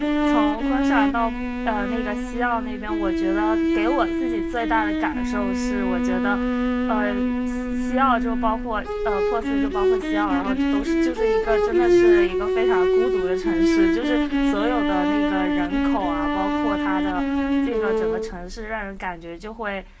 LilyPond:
\new Staff \with { instrumentName = "viola" } { \time 4/4 \tempo 4 = 105 d'4 cis'4 b2~ | b4 e'2. | dis'4 b2.~ | b2.~ b8 gis'8~ |
gis'8 cis'8 fis'8 dis'8 cis'16 c'16 cis'8 e'8 a'8 | gis'8 f'4 fis'2 e'8~ | e'8 d'8 cis'8 d'2 cis'8 | d'2 cis'4 a4 | }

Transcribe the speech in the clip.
从昆士兰到。呃，那个西澳那边，我觉得给我自己最大的感受是，我觉得，呃，西西澳就包括呃珀斯，就包括西澳，然后都是就是一个真的是一个非常孤独的城市，就是所有的那个人口啊，包括它的这个整个城市，让人感觉就会